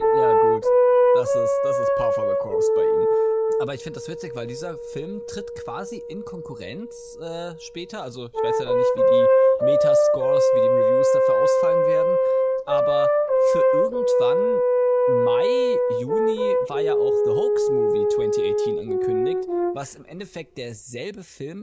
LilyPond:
\new Staff \with { instrumentName = "horn" } { \time 4/4 \tempo 4 = 97 a'4 b'4 cis''2 | a'2 ais'2~ | ais'1~ | ais'4. a'8 b'8 c''4 d''8~ |
d''8 c''2.~ c''8~ | c''8 d''4 c''4 b'4.~ | b'2 a'8 b'8 gis'4~ | gis'2~ gis'8 fis'4 f'8 | }